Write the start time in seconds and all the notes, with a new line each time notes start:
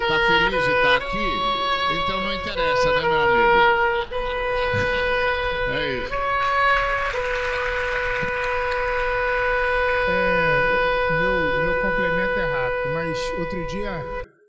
0.00 A#4
0.51 B4
0.99 C#5
2.55 B4
3.02 A#4
4.11 B4
6.10 C#5
7.13 B4